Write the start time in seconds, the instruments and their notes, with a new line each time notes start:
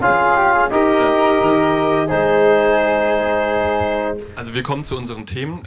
0.00 tuba C#4, trombone F4, flute G#4, clarinet F5
0.36 flute G4
0.52 flute G#4
0.69 tuba D#4, trombone G4, flute A#4, clarinet D#5
1.41 tuba D#3
2.06 tuba G#3, trombone D#4, flute G#4, clarinet C5